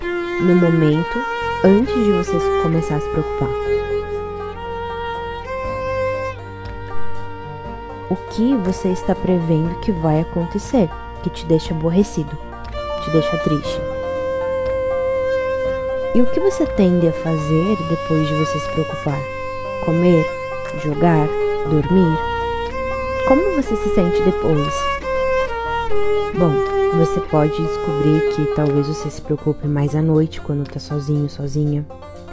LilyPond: \new Staff \with { instrumentName = "violin" } { \time 4/4 \tempo 4 = 66 f'4 ais'4 gis'8 g'8 gis'4~ | gis'4 ais'4 c''4 ais'4~ | ais'1~ | ais'2 d''4 c''4~ |
c''2. cis''4~ | cis''4 c''2 gis'4 | ais'4 c''4 gis'4 cis''8 c''8 | ais'8 gis'8 g'4 gis'2 | }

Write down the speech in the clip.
no momento antes de você começar a se preocupar? o que você está prevendo que vai acontecer, que te deixa aborrecido, te deixa triste. E o que você tende a fazer depois de você se preocupar? Comer, jogar, dormir? Como você se sente depois? Bom, Você pode descobrir que talvez você se preocupe mais à noite quando tá sozinho, sozinha,